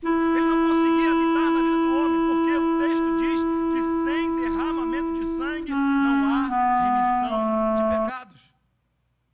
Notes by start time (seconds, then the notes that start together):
0.02 E4
5.68 C#4
6.48 B3
7.29 A3